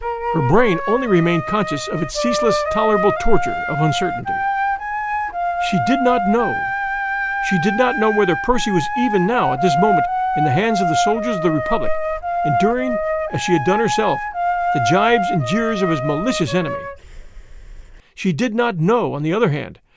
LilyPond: \new Staff \with { instrumentName = "flute" } { \time 4/4 \tempo 4 = 113 ais'4 cis''4 dis''2 | d''4 dis''4 f''2 | g''4 gis''4 f''2 | g''1 |
gis''4. fis''8 f''4 fis''4 | f''4 dis''2 f''4 | dis''4 gis''2 f''4~ | f''4 dis''2 cis''4 | }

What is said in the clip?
Her brain only remained conscious of its ceaseless, tolerable torture of uncertainty. She did not know. She did not know whether Percy was even now, at this moment, in the hands of the soldiers of the Republic, enduring, as she had done herself, the jibes and jeers of his malicious enemy. She did not know, on the other hand,